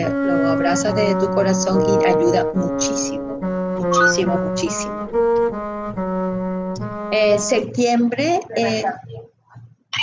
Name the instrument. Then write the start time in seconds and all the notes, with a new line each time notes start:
bassoon
0.00 C#4
0.85 F#3
1.71 D#3
2.53 C#3
3.41 F#3
3.80 F3
4.25 F#3
4.64 G#3
5.12 A#3
5.50 G#3
5.95 F#3
6.78 G#3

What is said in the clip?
lo abrazas desde tu corazón y ayuda muchísimo, muchísimo, muchísimo. Eh, septiembre, eh,